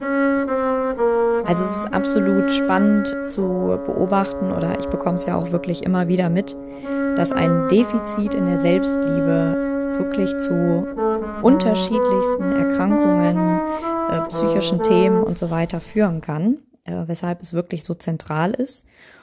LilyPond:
\new Staff \with { instrumentName = "bassoon" } { \time 4/4 \tempo 4 = 126 cis'4 c'4 ais4 gis4 | cis'2. cis4~ | cis1~ | cis2~ cis16 cis'4 c'8.~ |
c'16 gis4 cis'2~ cis'8.~ | cis'2. a8 gis8 | fis4 b4 cis'4 d'4 | dis'4 e'4 e4 a4 | }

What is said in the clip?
Also es ist absolut spannend zu beobachten oder ich bekomme es ja auch wirklich immer wieder mit, dass ein Defizit in der Selbstliebe wirklich zu unterschiedlichsten Erkrankungen, äh, psychischen Themen und so weiter führen kann äh, weshalb es wirklich so zentral ist.